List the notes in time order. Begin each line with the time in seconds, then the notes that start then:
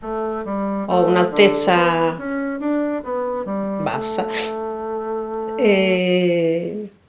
0.01 A3
0.44 G3
0.88 A3
1.29 D3
1.73 B3
2.18 C#4
2.59 D4
3.03 B3
3.45 G3
3.89 A3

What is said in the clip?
Ho un'altezza bassa. E